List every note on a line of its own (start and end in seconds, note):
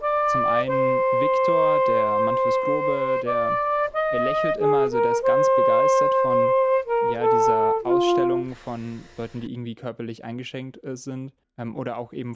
0.00 0.65 D5
0.66 3.24 C5
3.24 3.90 D5
3.93 4.56 D#5
4.56 4.89 G#4
4.89 5.21 A#4
5.21 6.84 C5
6.84 7.17 A#4
7.17 7.82 A4
7.82 8.47 F4